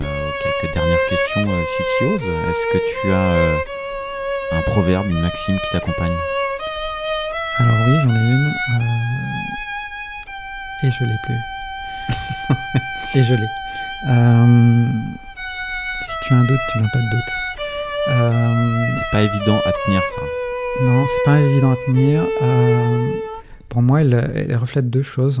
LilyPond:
\new Staff \with { instrumentName = "violin" } { \time 4/4 \tempo 4 = 82 cis''4 c''8 cis''16 dis''16 c''4 ais'4 | c''4 cis''2 dis''4 | cis''4 dis''4 e''4 fis''4 | gis''2 g''2~ |
g''1~ | g''4 fis''4 e''4 fis''4 | d''4 e''4. d''8 cis''8 b'8~ | b'2 a'2 | }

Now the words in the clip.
aux quelques dernières questions euh, CTOs. Est-ce que tu as un proverbe, une maxime qui t'accompagne? Alors oui, j'en ai une. et je l'ai plus. et je l'ai. Si tu as un doute, tu n'as pas de doute. C'est pas évident à tenir ça. Non, c'est pas évident à tenir. Euh, pour moi, elle, reflète deux choses.